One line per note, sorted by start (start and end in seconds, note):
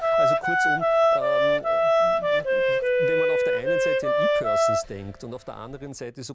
0.00 0.40 E5
0.41 0.79 F#5
0.79 1.20 E5
1.20 1.60 D5
1.63 2.21 E5
2.21 2.41 D5
2.44 2.81 C5
2.81 3.62 B4
3.62 4.02 C5
4.02 4.43 D5
4.43 4.83 E5